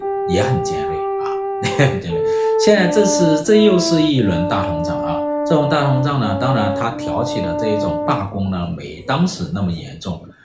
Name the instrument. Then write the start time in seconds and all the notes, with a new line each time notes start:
horn
0.00 G4
2.08 A4
2.75 D4
3.44 E4
4.14 D4
6.17 C#4
6.89 D4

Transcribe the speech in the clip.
也很尖锐啊，也很尖锐。现在这是这又是一轮大通胀啊！这种大通胀呢，当然它挑起的这一种罢工呢，没当时那么严重